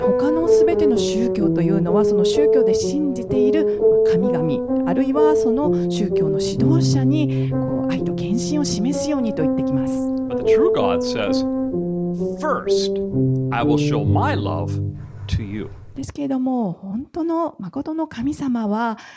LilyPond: \new Staff \with { instrumentName = "tuba" } { \time 4/4 \tempo 4 = 128 b4 a8 gis8 fis4 e4 | gis4 a4 fis4 gis4 | a4 b4 c'4 a4 | f4 g4 c2 |
c'4 f2 cis'4 | c'2 b16 a8. b4 | c'4 f4 fis4 g4 | c4 d4 g,2 | }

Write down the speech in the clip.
他のすべての宗教というのは、その宗教で信じているまあ神々、あるいはその宗教の指導者に、こう、愛と献身を示すようにと言ってきます。But the true God says, First, I will show my love to you. ですけれども、本当の誠の神様は、